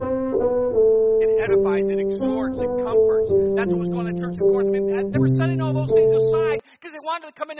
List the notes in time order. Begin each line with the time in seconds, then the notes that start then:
0.00 C4
0.39 B3
0.72 A3
1.46 G3
2.20 C4
2.57 B3
2.90 A3
3.29 G3
3.65 F3
4.39 G3
5.13 C3
5.88 A3